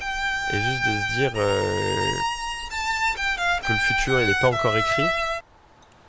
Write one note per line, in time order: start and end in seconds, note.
0.00 1.34 G5
1.34 2.69 A#5
2.70 3.16 A5
3.16 3.37 G5
3.37 3.60 F5
3.62 4.06 G5
4.06 4.51 F#5
4.51 5.41 E5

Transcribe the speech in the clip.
et juste de se dire euh, que le futur il n'est pas encore écrit